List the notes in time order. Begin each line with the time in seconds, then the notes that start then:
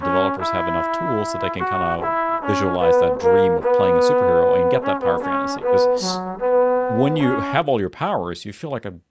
0.01 C#4
0.39 E4
1.59 F#4
2.02 E4
2.42 C#4
2.79 B3
3.21 A#3
3.63 B3
4.82 C#4
5.00 B3
5.21 C#4
5.62 B3
6.00 F#3
6.39 B3
7.20 C#4